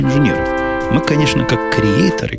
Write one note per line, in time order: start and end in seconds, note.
0.00 1.11 C3
0.00 2.22 E4
0.00 1.12 G4
0.00 2.23 C5
1.11 2.22 A3
1.11 2.23 A4